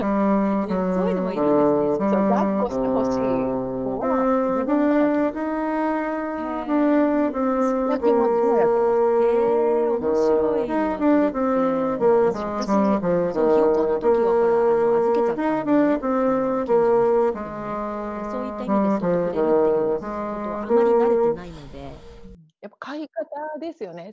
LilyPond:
\new Staff \with { instrumentName = "bassoon" } { \time 4/4 \tempo 4 = 90 g4 fis4 d4 g4 | c2 c'4 d'4 | dis'2 d'4 c'4 | ais2. dis4 |
dis'8 d'8 c'4 ais8 gis8 g8 f8 | dis4 ais2 dis'8 d'8 | c'4 ais4 gis2 | g8 f8 dis4 gis4 ais4 | }